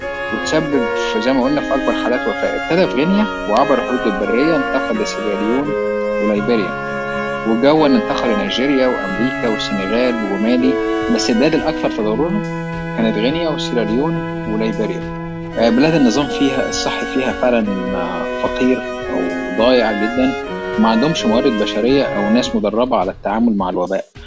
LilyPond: <<
  \new Staff \with { instrumentName = "violin" } { \time 4/4 \tempo 4 = 85 cis''2 dis''4 f''4 | dis''2 cis''2 | c''4 cis''2 dis''4 | e''2. fis''4~ |
fis''4 gis''2.~ | gis''2 fis''2~ | fis''4 dis''2. | f''4 dis''2 cis''4 | }
  \new Staff \with { instrumentName = "oboe" } { \time 4/4 gis'4 ais'4 gis'2 | ais'4 gis'8 fis'8 f'4 dis'4~ | dis'4 f'2 gis'4~ | gis'2. cis''4 |
b'1~ | b'2. cis''4~ | cis''4 b'2 gis'4~ | gis'4 ais'4 c''4 gis'4 | }
  \new Staff \with { instrumentName = "cello" } { \time 4/4 f'2 dis'4 cis'4~ | cis'4 c'4 cis'4 ais4 | gis2. c'4 | cis'2 e'2 |
dis'4 e'2.~ | e'2 dis'4 cis'4~ | cis'4 fis'2. | f'8 gis'8 fis'8 f'8 dis'4 f'4 | }
  \new Staff \with { instrumentName = "tuba" } { \time 4/4 cis'8 c'8 ais4 c'4 cis'4 | fis4 gis4 ais4 fis4 | gis4 cis2 gis4 | cis'4 cis4 cis'4 a4 |
b4 e2.~ | e2 b4 ais4~ | ais4 b2 c'4 | cis'4 fis4 gis4 cis4 | }
>>